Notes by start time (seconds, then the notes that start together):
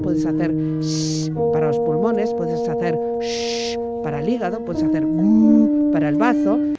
0.00 D#3
1.35 A#3
4.73 D#4
5.41 D4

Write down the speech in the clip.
Puedes hacer shh para los pulmones, puedes hacer shh para el hígado, puedes hacer gu para el bazo